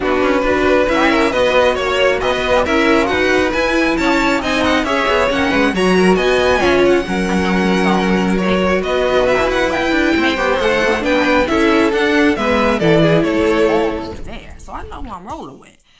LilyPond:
<<
  \new Staff \with { instrumentName = "violin" } { \time 4/4 \tempo 4 = 136 b'2 e''4 dis''4 | cis''4 dis''4 e''4 fis''4 | gis''4 a''4 gis''8 fis''8 e''4 | fis''4 ais''4 gis''4. fis''8~ |
fis''2. cis''4 | dis''4 e''8 fis''8 g''2 | fis''4 g''4 e''4 fis''4 | e''4 d''4 cis''2 | }
  \new Staff \with { instrumentName = "violin" } { \time 4/4 fis'4 b'4. ais'8 b'4 | cis''4 b'4 ais'4 b'4~ | b'4 cis''4 dis''4 cis''4~ | cis''8 b'8 cis''8 ais'8 dis''4 cis''4 |
ais'1 | b'2. c''4~ | c''4 b'4 a'2 | b'4 a'8 gis'8 a'2 | }
  \new Staff \with { instrumentName = "viola" } { \time 4/4 d'4 fis'4 e'4 fis'4~ | fis'2 e'4 fis'4 | e'2 dis'4 gis'4 | cis'4 fis'2 f'4 |
cis'2. fis'4~ | fis'2 e'4. g'8 | a'4 d'4 e'4 d'4 | b4 e'2. | }
  \new Staff \with { instrumentName = "cello" } { \time 4/4 b8 cis'8 d'4 cis'4 b4 | ais4 b4 cis'4 dis'4 | e'4 cis'4 c'4 cis'8 b8 | ais8 gis8 fis4 b4 cis'4 |
fis1 | b4~ b16 e'4~ e'16 d'8 c'8 b8 | a4 b4 cis'4 d'4 | gis4 e4 a2 | }
>>